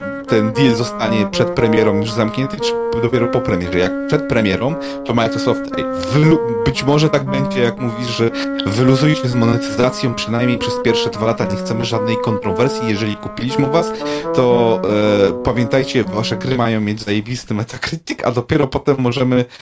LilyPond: \new Staff \with { instrumentName = "bassoon" } { \time 4/4 \tempo 4 = 116 cis'8 c'8 ais8 gis8 g8 f8 dis4 | gis4 ais4 c'4 cis'4~ | cis'4 cis4 cis'4 c'4 | ais4 gis4 g4 gis4 |
cis'4 c'4 cis'4 gis4 | cis'8 b8 ais8 gis8 fis4 b4 | a4 gis4 a4 d8 e8 | fis4 b,4 cis4 fis4 | }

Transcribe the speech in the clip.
ten deal zostanie przed premierą już zamknięty, czy dopiero po premierze. Jak przed premierą, to Microsoft, ej, być może tak będzie, jak mówisz, że wyluzujcie z monetyzacją przynajmniej przez pierwsze dwa lata, nie chcemy żadnej kontrowersji. Jeżeli kupiliśmy was, to e, pamiętajcie, wasze gry mają mieć zajebisty Metacritic, a dopiero potem możemy,